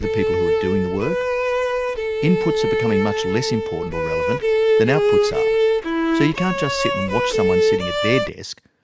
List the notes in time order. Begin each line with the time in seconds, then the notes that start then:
0.02 A4
0.99 B4
1.95 A4
3.91 B4
4.40 A4
4.86 G#4
5.33 A4
5.84 E4
6.35 C#5
7.08 B4
7.31 A4
7.79 D5